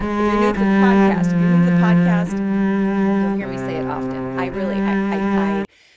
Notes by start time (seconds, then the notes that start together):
0.00 G#3
0.56 G3
1.12 F3
2.28 G3
3.41 C3
4.52 G3